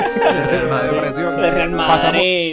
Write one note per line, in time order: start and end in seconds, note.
0.00 0.57 A#3
0.00 0.59 C#4
0.00 0.55 A#4
0.00 0.57 G5
0.57 1.12 G#3
0.57 1.14 C4
0.57 2.22 G#4
0.57 1.13 D#5
1.12 1.67 C#4
1.12 1.68 C#4
1.12 1.68 F5
1.68 2.22 C4
1.68 2.22 D#4
1.68 2.22 F#5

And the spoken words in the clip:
De, Real Madrid. De depresión. De Real Madrid.